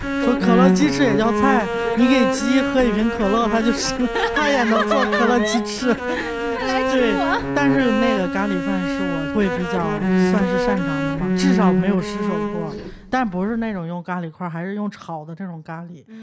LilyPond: \new Staff \with { instrumentName = "cello" } { \time 4/4 \tempo 4 = 150 cis'4 fis4 cis4 gis4 | ais4 c'4 cis'4 gis8 ais8 | c'8 gis8 cis'8 c'8 ais4 gis4~ | gis2~ gis8 cis'8 b8 ais8~ |
ais8 c'4 cis'4 cis4 c'8~ | c'8 cis'2. b8 | ais8 gis8 fis4 b4 cis'4 | fis2 gis2 | }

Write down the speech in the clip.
说可乐鸡翅也叫菜，你给鸡喝一瓶可乐，它就是，它也能做可乐鸡翅。对，但是那个咖喱饭是我会比较算是擅长的嘛，至少没有失手过。但不是那种用咖喱块，还是用炒的这种咖喱。